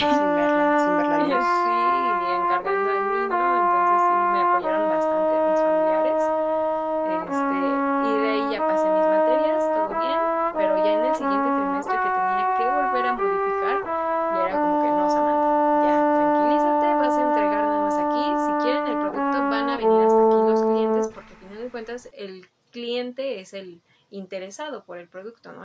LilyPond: \new Staff \with { instrumentName = "trombone" } { \time 4/4 \tempo 4 = 91 d'2 f'2 | g'4 f'2 dis'4~ | dis'2. cis'4~ | cis'4 dis'2 e'4 |
dis'4 cis'4 fis'2 | g'4 e'4 d'2~ | d'1~ | d'4 cis'4 a2 | }